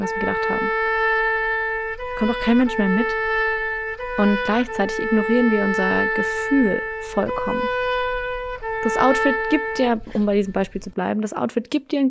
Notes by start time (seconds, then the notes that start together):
0.00 A4
1.98 B4
2.65 A4
3.98 B4
4.67 A4
7.26 B4
8.62 A4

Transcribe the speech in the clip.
was wir gedacht haben. Da kommt doch kein Mensch mehr mit. Und gleichzeitig ignorieren wir unser Gefühl vollkommen. Das Outfit gibt dir, um bei diesem Beispiel zu bleiben, das Outfit gibt dir ein